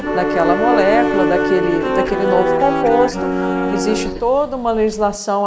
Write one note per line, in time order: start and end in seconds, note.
0.00 2.09 D3
0.00 1.81 D4
0.00 2.62 F#4
0.00 2.06 A4
1.81 2.07 C4
2.06 3.12 E3
2.06 2.61 B3
2.06 3.10 G4
2.61 2.86 C#4
2.61 2.83 E4
2.83 3.12 B3
2.83 3.09 D4
3.12 4.15 F#3
3.12 4.15 A#3
3.12 4.16 C#4
3.12 4.17 F#4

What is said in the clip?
daquela molécula, daquele, daquele novo composto. Existe toda uma legislação